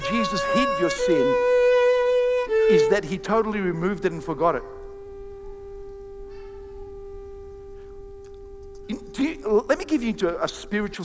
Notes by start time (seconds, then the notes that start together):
0.00 C#5
0.98 B4
2.47 A4
2.97 G4